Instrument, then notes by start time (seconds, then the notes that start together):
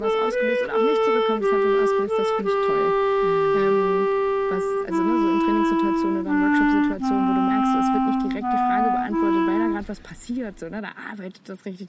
clarinet
0.00 A4
0.31 B4
0.70 A4
1.40 G4
2.07 A4
2.43 G4
4.88 E4
6.24 D4
6.99 C4
8.38 B3
9.08 E4